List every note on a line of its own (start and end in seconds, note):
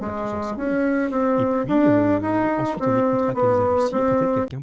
0.00 0.56 G#3
0.56 1.10 C#4
1.10 1.66 C4
1.67 2.21 D4
2.21 2.77 D#4
2.79 3.34 C4
3.34 3.90 B3
3.91 4.47 C4